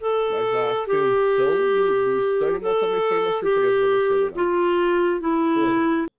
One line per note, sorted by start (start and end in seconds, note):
0.00 0.86 A4
0.86 2.60 G4
2.61 3.43 A4
3.43 4.30 G4
4.35 5.20 F4
5.20 6.07 E4